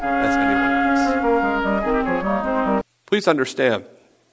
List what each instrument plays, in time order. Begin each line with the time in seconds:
0.00 bassoon C#3, clarinet C#4, oboe G#4, flute F5
0.84 bassoon C#4
1.04 bassoon C4
1.21 bassoon A#3, oboe A#4
1.41 bassoon G#3
1.61 bassoon G3, flute D#5
1.81 bassoon D#3, clarinet C4, oboe G#4
1.92 oboe G4
2.03 bassoon F3, oboe G#4, flute C#5
2.21 bassoon G3, clarinet A#3, oboe D#4
2.42 bassoon G#3, clarinet C4, flute C5
2.64 bassoon G3, flute A#4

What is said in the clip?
as anyone else. Please understand,